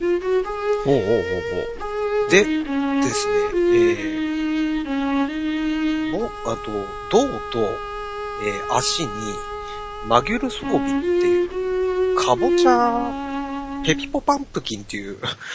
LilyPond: \new Staff \with { instrumentName = "viola" } { \time 4/4 \tempo 4 = 136 f'8 fis'8 gis'4 ais'2 | gis'4. dis'8 cis'4 gis'4 | f'4 dis'2 cis'4 | dis'2 gis'2~ |
gis'1~ | gis'1 | cis'4 f'4 fis'2 | f'4 cis'2. | }